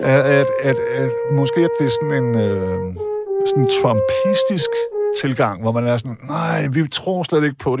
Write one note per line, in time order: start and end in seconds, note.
0.00 0.65 C5
0.65 2.93 A#4
2.95 3.25 G#4
3.25 3.90 G4
3.90 4.55 C5
4.58 4.91 A#4
4.91 5.24 G#4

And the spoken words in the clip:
At, at, at, at måske at det er sådan en øh, sådan en trumpistisk tilgang, hvor man er sådan, nej, vi tror slet ikke på, at